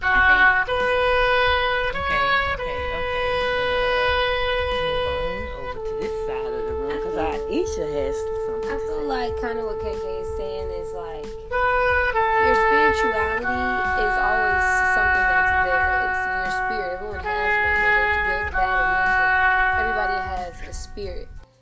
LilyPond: \new Staff \with { instrumentName = "oboe" } { \time 4/4 \tempo 4 = 94 fis'4 b'2 cis''4 | b'1~ | b'4 a'2.~ | a'1~ |
a'2 b'4 a'4~ | a'4 fis'2.~ | fis'2. gis'4~ | gis'4 fis'2. | }